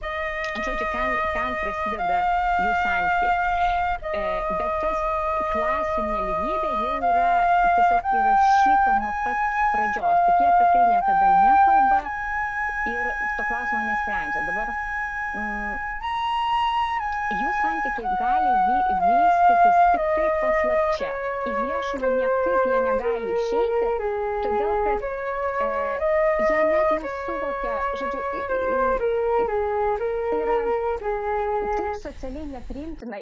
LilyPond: \new Staff \with { instrumentName = "flute" } { \time 4/4 \tempo 4 = 60 dis''2 f''2 | dis''2. f''4 | g''4 gis''4 f''4 g''4 | gis''1 |
ais''4 gis''4 fis''4 f''4 | dis''4 cis''4 c''4 ais'4 | gis'4 cis''4 dis''4 cis''4~ | cis''8 c''8 ais'8 gis'8 ais'4 gis'4 | }